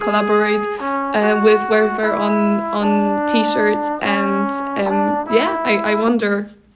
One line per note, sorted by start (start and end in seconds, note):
0.00 0.79 G#4
0.79 1.20 C#4
1.21 2.02 F#4
2.02 2.80 E4
2.80 4.02 D4
4.03 4.84 C#4
4.89 5.26 D4
5.26 6.07 E4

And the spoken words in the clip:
collaborate uh, with Wearfer on on t-shirts? And um, yeah, I, I wonder